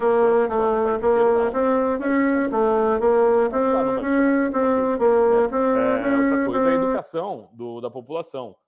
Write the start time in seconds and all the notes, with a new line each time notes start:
0.00 A#3
0.48 A3
1.01 A#3
1.52 C4
1.99 C#4
2.51 A3
3.00 A#3
3.52 C4
4.00 C#4
4.52 C4
4.98 A#3
5.51 C4
6.00 C#4
6.52 C4